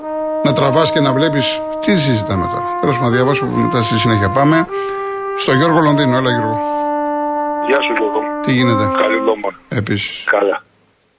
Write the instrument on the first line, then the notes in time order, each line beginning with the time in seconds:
trombone
0.00 D#4
2.33 F4
3.11 G4
3.50 F4
4.67 G4
5.46 F4
5.83 D#4
6.23 D4
8.58 C4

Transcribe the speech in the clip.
να τραβάς και να βλέπεις. Τι συζητάμε τώρα. Τέλος πάντων, διαβάσω μετά στη συνέχεια. Πάμε στο Γιώργο Λονδίνο. Έλα, Γιώργο. Γεια σου, Γιώργο. Τι γίνεται; Καλή νόμα. Επίσης. Καλά.